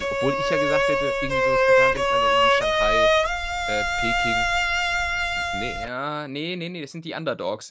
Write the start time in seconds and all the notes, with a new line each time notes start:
0.00 C#5
1.29 C5
1.96 C#5
2.61 D#5
3.25 F5